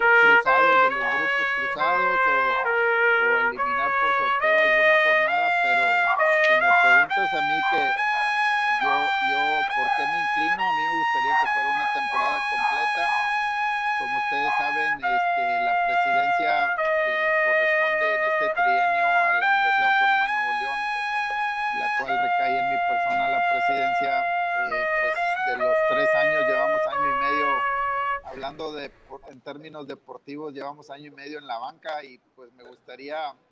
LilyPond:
\new Staff \with { instrumentName = "trumpet" } { \time 4/4 \tempo 4 = 68 ais'8 c''8 cis''4 c''4 ais'4 | cis''4 dis''4 f''4 dis''8 f''8 | g''4 gis''4 g''4 gis''4 | ais''4 gis''2.~ |
gis''4 f''2 dis''4~ | dis''4 f''4 g''4 gis''4~ | gis''4 f''2. | dis''8 f''16 fis''16 dis''4. cis''4. | }